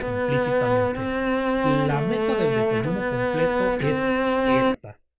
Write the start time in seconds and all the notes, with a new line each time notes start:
0.00 B3
0.95 C4
1.90 A3
2.84 B3
3.82 C4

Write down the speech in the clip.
implícitamente, la mesa del desayuno completo es esta.